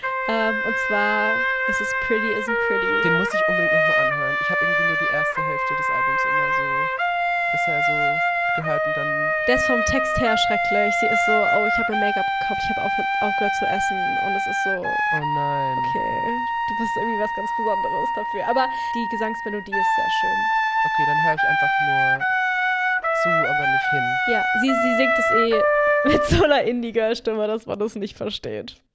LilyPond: \new Staff \with { instrumentName = "trumpet" } { \time 4/4 \tempo 4 = 73 c''2. ais'4 | dis''4 d''4. c''4.~ | c''8 f''2 dis''4.~ | dis''8 f''2 g''4.~ |
g''2 gis''8 ais''4.~ | ais''1 | a''2 g''4 fis''4 | e''8 fis''16 g''16 fis''4 e''4 d''4 | }